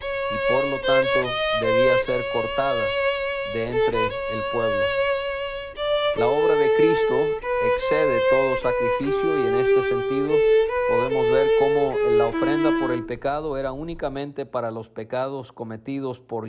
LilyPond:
\new Staff \with { instrumentName = "violin" } { \time 4/4 \tempo 4 = 146 cis''2 c''8 cis''8 dis''4 | c''4 cis''2.~ | cis''4 a'8 b'8 cis''2~ | cis''2 d''4 a'4~ |
a'2 b'4 c''4~ | c''4 b'4 g'2~ | g'4 a'4 b'4 a'4~ | a'4 gis'4 e'2 | }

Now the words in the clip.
y por lo tanto debía ser cortada de entre el pueblo. La obra de Cristo excede todo sacrificio y en este sentido podemos ver cómo la ofrenda por el pecado era únicamente para los pecados cometidos por